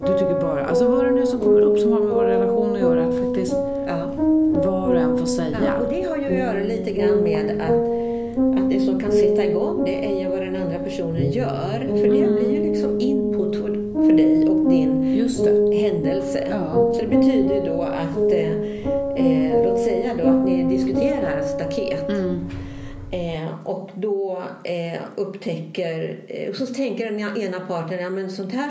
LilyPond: \new Staff \with { instrumentName = "tuba" } { \time 4/4 \tempo 4 = 86 cis'4 b4 gis4 ais4 | b4 cis'4 dis'8 cis'8 b4 | cis'4 fis4 gis4 ais4 | c'4 gis4 cis'2 |
cis4 gis2. | dis'4 c'4 gis4 cis'4 | ais8 c'8 cis'4 gis4 cis'8 c'8 | ais4 c'4 cis'2 | }